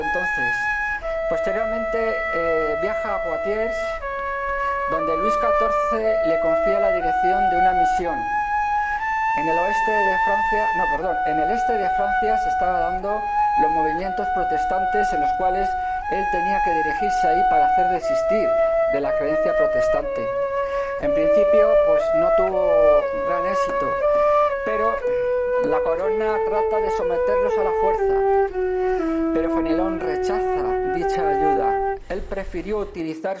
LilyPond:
\new Staff \with { instrumentName = "flute" } { \time 4/4 \tempo 4 = 60 gis''4 e''2. | cis''4 d''4 e''4 fis''4 | gis''4 a''2 fis''4~ | fis''4 gis''4 fis''2 |
gis''4 fis''4 e''4 dis''4 | cis''4 d''4 e''8 d''8 cis''4 | d''8 cis''8 b'4 a'4 b'8 a'8 | g'8 fis'8 e'4 fis'4 g'4 | }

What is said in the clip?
entonces. Posteriormente eh, viaja a Poitiers, donde Luis XIV le confía la dirección de una misión. En el oeste de Francia, no, perdón, en el este de Francia se estaba dando los movimientos protestantes en los cuales él tenía que dirigirse ahí para hacer desistir de la creencia protestante. En principio, pues no tuvo gran éxito, pero la corona trata de someterlos a la fuerza pero Fenelón rechaza dicha ayuda. Él prefirió utilizar